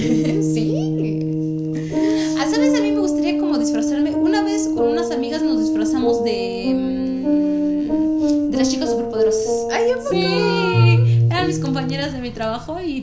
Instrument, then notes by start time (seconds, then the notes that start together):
tuba
0.00 D#3
1.92 D#4
2.53 D4
4.12 D#4
4.76 A#3
5.35 D#4
6.01 A#3
6.63 C4
7.23 D4
7.88 D#4
8.20 D4
8.53 C4
8.85 A#3
9.14 A3
9.45 A#3
10.10 F3
10.72 A#2
11.37 D#3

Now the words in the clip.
sí. Ah, ¿Sabes? A mí me gustaría como disfrazarme. Una vez con unas amigas nos disfrazamos de. mm, de las chicas superpoderosas. Ay, ¿a poco? Sí, eran mis compañeras de mi trabajo y